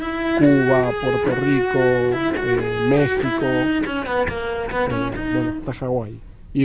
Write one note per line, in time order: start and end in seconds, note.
0.00 0.43 E4
0.44 0.83 F#4
0.83 1.26 G#4
1.31 2.12 F#4
2.12 2.33 E4
2.37 2.58 F#4
2.59 2.98 G#4
2.98 3.19 F#4
3.23 3.40 E4
3.40 3.83 D#4
3.86 4.06 C#4
4.06 4.27 B3
4.28 4.70 A#3
4.71 4.90 B3
4.90 5.12 C#4
5.15 5.58 D#4